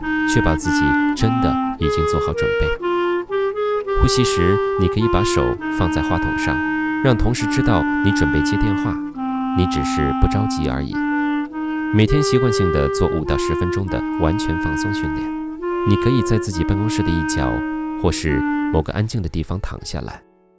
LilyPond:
\new Staff \with { instrumentName = "clarinet" } { \time 4/4 \tempo 4 = 102 dis'4 d'4 c'4 gis'4 | ais'8. f'8. g'8 gis'8 g'4.~ | g'8 f'4 dis'2~ dis'8~ | dis'8 d'2. c'8~ |
c'2~ c'8 d'4 dis'8~ | dis'8 g'2 f'4 dis'8~ | dis'2~ dis'8 f'4. | dis'2. d'4 | }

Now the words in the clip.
确保自己真的已经做好准备。呼吸时，你可以把手放在话筒上，让同事知道你准备接电话，你只是不着急而已。每天习惯性的做五到十分钟的完全放松训练，你可以在自己办公室的一角，或是某个安静的地方躺下来。